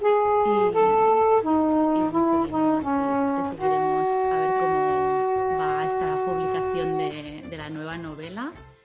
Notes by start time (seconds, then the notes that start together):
0.00 G#4
0.71 A4
1.42 D#4
2.10 E4
2.49 D#4
2.81 C#4
3.57 F#4